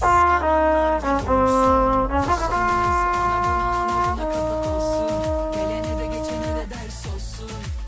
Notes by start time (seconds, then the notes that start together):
0.02 F4
0.41 D#4
1.02 C#4
1.27 C4
2.09 C#4
2.27 F4
2.38 E4
2.50 F4
4.17 D#4